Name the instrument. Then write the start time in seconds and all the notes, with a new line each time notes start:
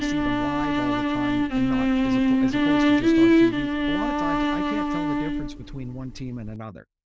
viola
0.00 D4
1.49 C4
2.52 D4
3.02 E4
3.51 D4